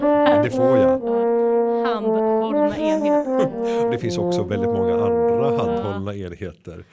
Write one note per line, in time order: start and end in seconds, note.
0.00 0.49 D4
0.51 0.99 C4
0.99 1.99 A#3
1.99 2.48 A3
2.48 2.73 D4
2.75 2.99 D#4
2.99 3.24 D4
3.24 3.49 C4
3.50 4.00 A#3
4.01 4.48 F3
4.48 5.85 A#3